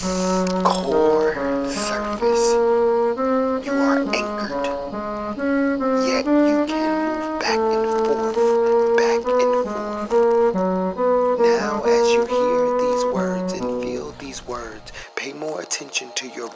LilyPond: \new Staff \with { instrumentName = "bassoon" } { \time 4/4 \tempo 4 = 137 fis2 dis4 cis4 | gis4 ais2~ ais16 c'8.~ | c'16 cis'4 gis4 cis4 gis8.~ | gis16 cis'4 c'4 d'4 dis'8.~ |
dis'4 a2 ais4~ | ais4 b4 gis4 ais4 | fis4 b4 ais8 gis8 ais4 | b2 fis4 b,4 | }